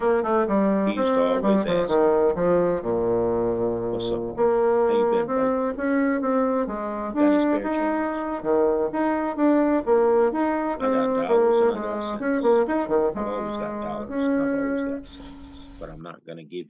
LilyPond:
\new Staff \with { instrumentName = "bassoon" } { \time 4/4 \tempo 4 = 128 ais8 a8 g4 c'4 g8 f8 | dis4 f4 ais,2~ | ais,4~ ais,16 ais2 c'8.~ | c'16 cis'4 c'4 gis4 d'8.~ |
d'16 dis'4.~ dis'16 dis4 dis'4 | d'4 ais4 dis'4 c'4 | ais4 gis4 cis'8 ais8 dis'8 dis8 | gis2 cis'2 | }